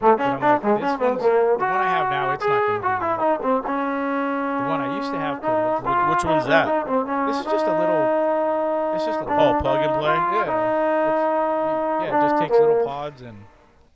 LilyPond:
\new Staff \with { instrumentName = "trombone" } { \time 4/4 \tempo 4 = 149 a8 cis'8 d'8 gis8 cis'8 b8 ais4 | fis'2 gis'4 fis'8 e'8 | dis'8 c'8 cis'2.~ | cis'4. dis'4 f'4 dis'8 |
cis'8 dis'8 c'8 cis'4 dis'4.~ | dis'2. d'4 | dis'4 f'4 dis'2~ | dis'2 d'4 ais4 | }